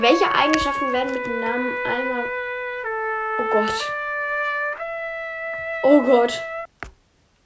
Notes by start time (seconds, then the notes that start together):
0.00 C#5
0.94 B4
2.84 A4
3.79 D5
4.78 E5